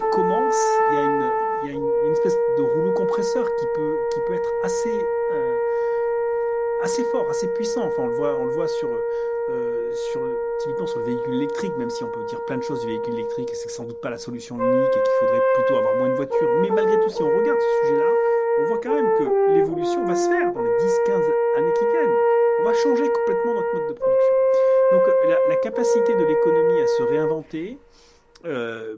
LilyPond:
\new Staff \with { instrumentName = "horn" } { \time 4/4 \tempo 4 = 70 a'2 ais'2~ | ais'1~ | ais'1~ | ais'1~ |
ais'4 c''2 ais'8 a'8 | ais'2 a'8 g'8 f'4 | ais'1 | c''2 ais'2 | }